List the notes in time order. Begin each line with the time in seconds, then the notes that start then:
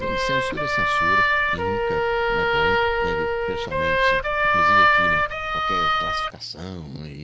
0.00 C5
0.56 D5
1.57 A#4
3.70 C5
4.23 D5
5.29 D#5